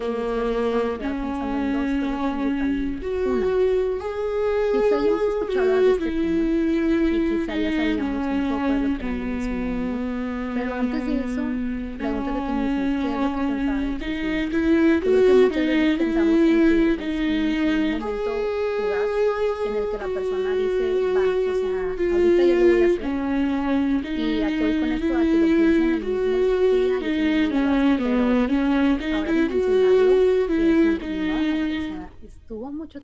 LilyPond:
\new Staff \with { instrumentName = "viola" } { \time 4/4 \tempo 4 = 60 ais4 cis'2 fis'4 | gis'4. fis'8 e'4. dis'8 | cis'4 b2. | cis'2 dis'8 e'8 fis'8 dis'8 |
e'4 dis'4 gis'2 | fis'2 f'4 cis'4 | dis'4 e'4 fis'4 dis'8 cis'8 | b8 cis'8 dis'16 e'16 fis'4 e'8 dis'4 | }